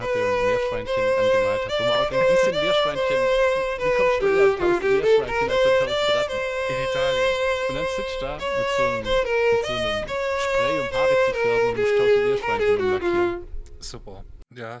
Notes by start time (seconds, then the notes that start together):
0.00 B4
0.85 C5
1.69 D5
2.11 C5
2.52 D5
2.94 C5
3.78 B4
4.20 G4
4.59 F4
4.81 G4
5.02 A4
5.27 A#4
5.48 C5
5.87 D5
6.27 C5
8.39 C#5
9.04 C5
9.24 A#4
9.63 D#5
10.07 C#5
10.91 C5
11.32 A#4
11.76 G#4
12.41 A#4
12.59 G#4
12.79 F#4
13.01 F4